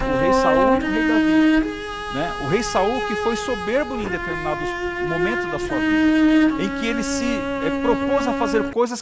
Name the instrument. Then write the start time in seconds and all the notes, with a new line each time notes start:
cello
0.00 C4
0.81 D#4
1.61 G#4
4.07 F4
5.69 D#4
6.50 C#4